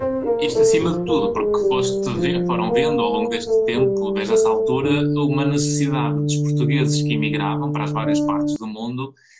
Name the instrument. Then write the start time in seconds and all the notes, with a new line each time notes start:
tuba
0.00 C4
0.25 A#3
0.54 A3
0.81 F3
1.07 A#3
1.34 G#3
1.61 G3
2.16 F3
2.68 A#3
3.46 A3
3.75 G3
4.28 A3
4.82 D3
8.03 D4